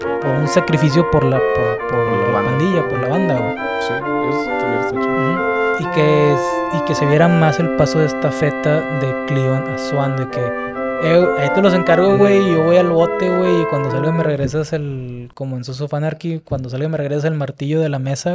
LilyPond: <<
  \new Staff \with { instrumentName = "trumpet" } { \time 4/4 \tempo 4 = 134 ais'2. dis''4 | d''2. dis''8 f''8 | g''4 f''2 e''4 | f''4 a''2. |
g''4 e''2.~ | e''2. d''4 | e''4 f''4 e''4 d''4~ | d''4 e''4 c''4 b'4 | }
  \new Staff \with { instrumentName = "horn" } { \time 4/4 f'2 ais'4 c''4 | ais'2 g'4. a'8 | ais'4 a'4 g'2 | a'4 c''2 d''4~ |
d''4 c''2.~ | c''2. d''4 | c''2 g'8 a'8 b'4~ | b'2~ b'8 a'4 gis'8 | }
  \new Staff \with { instrumentName = "trombone" } { \time 4/4 cis'8 dis'8 f'8 dis'8 f'4 fis'4 | f'2~ f'8 g'8 dis'4 | e'4 f'4 d'4 c'4~ | c'4 f'2. |
g'1~ | g'1~ | g'4 c'8 d'8 e'8 fis'8 g'4~ | g'4 e'2. | }
  \new Staff \with { instrumentName = "tuba" } { \time 4/4 ais8 c'8 cis'8 c'8 cis'8 ais8 a4 | ais2 b4 c'4 | cis'4 d'4 b4 c'4 | a4 f4 f'8 e'8 d'8 c'8 |
b4 c'2.~ | c'2. b4 | c'8 b8 a8 b8 c'4 g4~ | g4 gis4 a4 e4 | }
>>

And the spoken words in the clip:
por un sacrificio por la, por, por, la, pandilla, por la banda, güey. Sí, eso hubiera estado hecho. Y que, es, y que se viera más el paso de esta feta de Cleon a Swan, de que eh, ahí te los encargo, güey, yo voy al bote, güey, y cuando salga me regresas el, como en Soso Anarchy, cuando salga me regresas el martillo de la mesa,